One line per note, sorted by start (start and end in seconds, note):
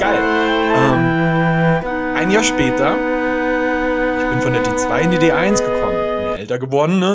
0.00 0.93 A3
0.00 1.82 E4
0.00 0.89 C5
0.00 0.46 F#5
0.46 0.69 G5
0.69 0.90 A5
0.89 1.81 E3
0.89 6.35 B4
0.89 1.81 G5
1.81 6.36 B3
1.81 5.45 D#4
1.81 5.48 F#5
5.45 6.36 G#4
5.45 6.37 D#5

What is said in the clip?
geil. Ähm, ein Jahr später ich bin von der D2 in die D1 gekommen, bin ja älter geworden, ne?